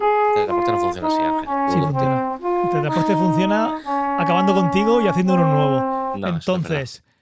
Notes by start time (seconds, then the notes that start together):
0.00 G#4
0.46 F4
1.00 D#4
1.43 C#4
1.91 C4
2.39 F4
2.84 D#4
3.81 C#4
5.23 C4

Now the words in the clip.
El teletransporte no funciona así, Ángel. Luego Sí, te funciona. El teletransporte funciona acabando contigo y haciendo uno nuevo. No, es Entonces,